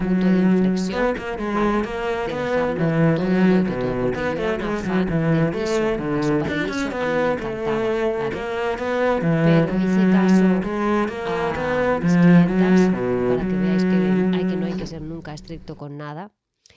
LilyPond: \new Staff \with { instrumentName = "cello" } { \time 4/4 \tempo 4 = 130 fis2 b8 ais8 gis4 | ais4 b4 e4 fis4 | b,4 b8 a8 gis8 fis8 e4 | a4 d4 d'8 cis'8 b4 |
a2 ais4 b4 | e4 fis2 gis4 | ais4 b4 f4 fis4 | b,4 fis2. | }